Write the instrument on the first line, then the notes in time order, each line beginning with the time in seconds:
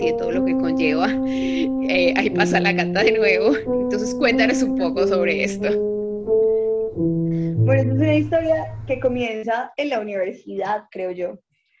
tuba
0.00 A#3
0.32 C4
2.31 F3
2.97 A3
3.66 B3
4.29 C4
4.94 G3
5.59 G#3
6.26 A3
6.96 E3
7.55 A2